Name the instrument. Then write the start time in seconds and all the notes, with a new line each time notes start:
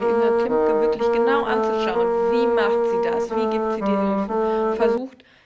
bassoon
0.00 A#3
0.48 D#3
0.98 A#3
1.44 A3
1.92 A#3
3.29 A3
3.79 G3
4.27 A3
4.78 A#3